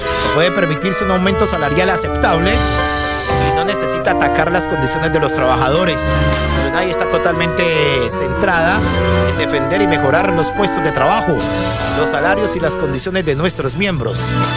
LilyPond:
<<
  \new Staff \with { instrumentName = "flute" } { \time 4/4 \tempo 4 = 148 e''1~ | e''4 fis''2. | g''4 dis''4 f''4 g''4~ | g''2 dis''2 |
e''2 dis''4 cis''4~ | cis''4 b'4 d''4 e''4 | fis''4 g''2 fis''4 | e''2 d''4 cis''4 | }
  \new Staff \with { instrumentName = "oboe" } { \time 4/4 b'4 cis''4 d''4 cis''4~ | cis''4 d''2.~ | d''4 c''4 ais'2~ | ais'2 c''2 |
gis'4 cis''4 b'2 | ais'4 fis'4 b'4. a'8~ | a'4 b'4 a'2 | b'4 fis'4. gis'8 ais'4 | }
  \new Staff \with { instrumentName = "clarinet" } { \time 4/4 gis'4. a'8 b'4 a'4~ | a'1 | g'2 f'4 dis'4~ | dis'1 |
e'4 fis'2 gis'4 | fis'8 e'8 d'4 fis'4 e'4 | d'2 e'4 d'4~ | d'4 cis'4 d'8 e'8 fis'4 | }
  \new Staff \with { instrumentName = "bassoon" } { \time 4/4 e'8 dis'8 cis'4 gis4 a4~ | a4 d'2. | b4 c'4 d'4 dis'4~ | dis'4 dis4 gis2 |
cis'8 b8 ais4 b4 e4 | fis4 b,4 b4 cis'4 | d'4 b4 cis'4 d'4 | gis8 fis8 gis8 ais8 b4 fis4 | }
>>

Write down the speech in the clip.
Puede permitirse un aumento salarial aceptable y no necesita atacar las condiciones de los trabajadores. Unite está totalmente centrada en defender y mejorar los puestos de trabajo, los salarios y las condiciones de nuestros miembros.